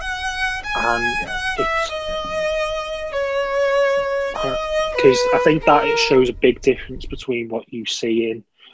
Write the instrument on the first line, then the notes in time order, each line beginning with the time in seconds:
violin
0.00 F#5
0.64 G#5
1.27 F#5
1.57 E5
1.88 D#5
3.12 C#5
4.35 D#5
4.94 B4
5.61 A#4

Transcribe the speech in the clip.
And yeah, it's definitely. Uh, because I think that it shows a big difference between what you see in